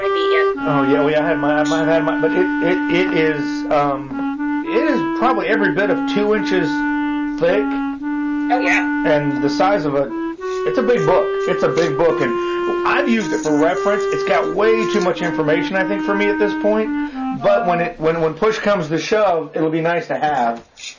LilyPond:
\new Staff \with { instrumentName = "clarinet" } { \time 4/4 \tempo 4 = 107 g'4 cis'4 d'2~ | d'2.~ d'16 cis'8 d'16~ | d'16 e'4. d'8 cis'4 d'8.~ | d'4~ d'16 cis'4 d'4.~ d'16~ |
d'2 e'8 fis'4 g'8~ | g'4. f'2 dis'8 | d'8 g'4. f'4 dis'8 d'8 | dis'2 d'8 c'8 ais4 | }